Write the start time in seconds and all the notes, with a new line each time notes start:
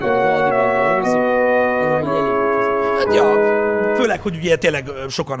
0.00 A#3 F#4 C#5 F#5
0.50 E5
1.03 B3 B4 D#5
2.01 C#4 E4 G#4 C#5
3.06 G#3 D#4 B4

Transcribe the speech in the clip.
meg az Aldiban dolgozik, annak egy elég jó fizetés. Hát ja, főleg, hogy ugye tényleg ö, sokan